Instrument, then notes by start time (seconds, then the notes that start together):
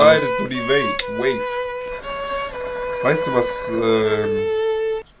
violin
0.00 B4
0.53 C#5
1.00 B4
2.02 C#5
2.51 B4
4.03 A4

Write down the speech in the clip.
alles. ridet so die Wave. Weißt du, was ähm,